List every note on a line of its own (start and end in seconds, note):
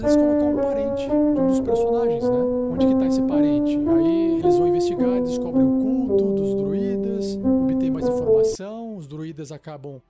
0.03 0.55 D4
0.55 1.09 C#4
1.09 1.35 D4
1.35 1.63 C4
1.67 2.20 A#3
2.20 2.75 B3
2.76 3.30 C4
3.30 3.85 D4
3.86 4.41 E4
4.43 4.98 F4
4.98 5.53 B3
5.53 6.08 C4
6.08 7.43 G3
7.43 7.98 C4
8.01 8.25 B3
8.25 8.52 A3